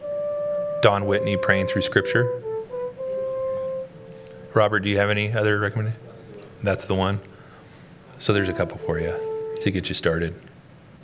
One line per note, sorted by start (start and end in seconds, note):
0.00 0.98 D5
0.98 1.96 C5
1.97 2.41 B4
2.41 2.66 A4
2.69 2.93 B4
2.96 3.90 C5
3.90 8.28 A4
8.28 8.77 E4
8.79 9.76 A4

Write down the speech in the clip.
Don Whitney praying through Scripture. Robert, do you have any other recommendations? That's the one. So there's a couple for you to get you started.